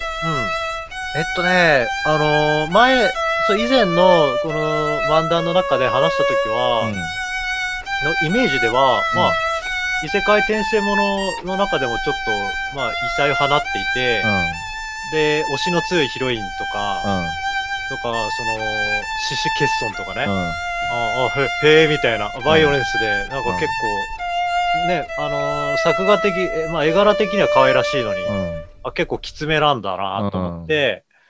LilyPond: \new Staff \with { instrumentName = "violin" } { \time 4/4 \tempo 4 = 67 e''4 fis''4 g''4 fis''8 e''8 | d''4 e''4 cis''4.~ cis''16 fis''16~ | fis''8. g''8 fis''8 e''4 fis''8 g''8 a''16~ | a''8 ais''16 g''4. f''4 g''8.~ |
g''16 a''2 g''4.~ g''16~ | g''16 a''8 g''8 a''4 f''4.~ f''16~ | f''4 g''4 a''4 f''4 | e''2 d''2 | }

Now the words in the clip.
うん。えっとね、あのー前、そう以前のこの漫談の中で話したときは、うん。のイメージでは、まあうん、異世界転生ものの中でもちょっと、まあ、異彩を放っていて、うん。で、推しの強いヒロインとか、うん。とか、その、獅子欠損とかね、うん。ああへへえみたいな、バイオレンスで、なんかうん結構、ね、あのー作画的、えまあ、絵柄的には可愛らしいのに、うん。あ結構きつめなんだなと思って、